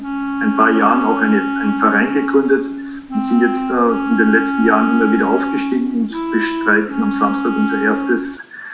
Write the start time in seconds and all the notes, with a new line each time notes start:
0.00 C#4
3.08 C4
3.83 C#4
6.10 E4
6.86 C#4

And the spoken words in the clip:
ein paar Jahren auch eine, einen Verein gegründet und sind jetzt in den letzten Jahren immer wieder aufgestiegen und bestreiten am Samstag unser erstes